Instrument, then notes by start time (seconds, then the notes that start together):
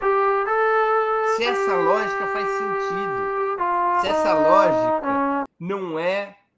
trombone
0.01 G4
0.46 A4
1.44 G4
3.58 F4
4.08 D#4
5.02 C#4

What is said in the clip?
Se essa lógica faz sentido, se essa lógica não é